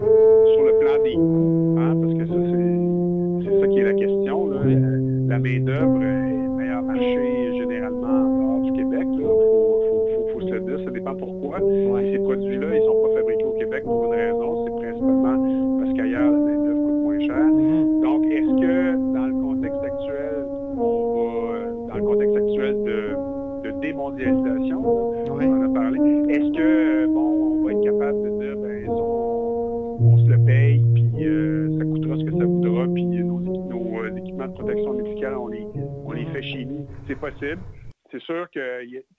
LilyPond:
\new Staff \with { instrumentName = "tuba" } { \time 4/4 \tempo 4 = 52 a4 e4 f4 g4 | c4 c'4 b4 c'4 | a4 fis4 g4 a4 | ais4 c'4 d'4 dis'4 |
c'4 cis'4 ais4 gis4 | cis'4 c'8 ais8 c'8 d'8 dis'4 | gis4 ais4 ais,4 dis4 | f4 fis4 gis4 cis4 | }